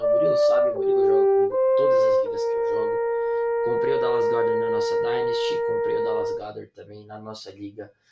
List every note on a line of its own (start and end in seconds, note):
0.00 0.74 D5
0.74 1.50 G4
1.50 2.25 C5
2.25 6.43 A#4